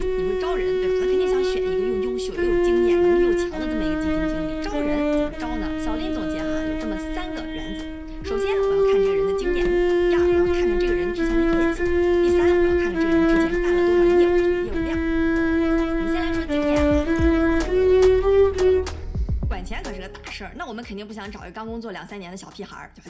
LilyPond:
\new Staff \with { instrumentName = "viola" } { \time 4/4 \tempo 4 = 102 fis'1 | f'2 dis'2 | d'4 dis'2.~ | dis'2 g'2 |
f'2. e'4 | f'2 e'4 f'4~ | f'4 e'2. | d'4 e'4 fis'4 g'8 fis'8 | }